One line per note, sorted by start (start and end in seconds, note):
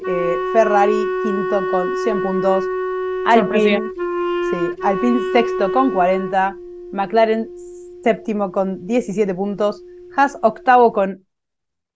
0.00 3.95 F#4
3.95 4.74 F4
4.77 6.35 F#4
6.35 11.06 F4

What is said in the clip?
eh, Ferrari quinto con 100 puntos. Alpine, sí, Alpine sexto con 40. McLaren séptimo con 17 puntos. Haas octavo con